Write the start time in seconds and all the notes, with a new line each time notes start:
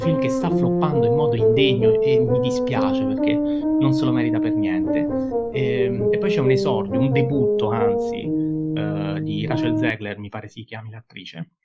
0.00 C4
0.49 F3
0.92 A#3
1.38 A3
1.55 G3
1.80 A3
2.27 B3
2.74 C4
3.17 D4
3.61 D#4
4.86 D4
5.09 C4
5.31 A#3
5.53 G#3
5.75 G3
5.98 G#3
6.42 G3
6.90 C4
7.11 A#3
7.32 G#3
7.77 A#3
8.22 D#3
9.49 D#4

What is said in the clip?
film che sta floppando in modo indegno e mi dispiace perché non se lo merita per niente. E, ehm, e poi c'è un esordio, un debutto, anzi, uh, di Rachel Zegler, mi pare si chiami l'attrice.